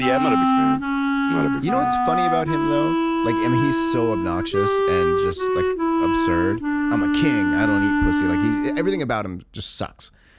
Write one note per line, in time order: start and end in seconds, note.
0.00 0.79 C4
0.79 1.61 C#4
1.65 2.44 B3
2.44 4.50 E4
4.51 5.33 G4
5.36 5.75 F#4
5.75 6.58 E4
6.60 9.03 D4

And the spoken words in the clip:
Yeah, I'm not a big fan. I'm not a big. You know what's funny about him though? Like, I mean, he's so obnoxious and just like absurd. I'm a king. I don't eat pussy. Like, he everything about him just sucks.